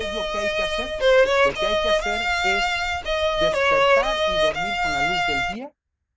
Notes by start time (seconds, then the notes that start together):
0.00 D#5
1.00 C5
1.25 C#5
1.55 D#5
2.01 F5
3.05 D#5
3.53 C#5
4.02 D#5
4.54 F5